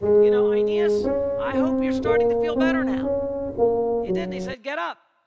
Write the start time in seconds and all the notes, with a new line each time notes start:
0.01 G#3
1.03 C#4
1.52 C4
2.04 A#3
2.55 C4
3.02 C#4
3.58 A#3
4.07 F#3